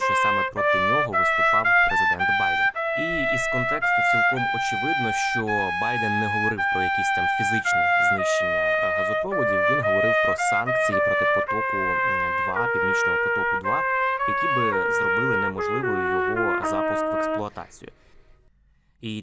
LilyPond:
\new Staff \with { instrumentName = "trumpet" } { \time 4/4 \tempo 4 = 110 c''4 d''4 e''4 f''8 a''8 | g''4 e''2 f''4 | g''2 gis''2 | g''2 f''4 dis''4~ |
dis''4 d''4 dis''4 f''8 dis''8 | d''4 c''2 ais'4~ | ais'4 c''4 cis''4 ais'4~ | ais'8 gis'8 fis'4 f'8 dis'4. | }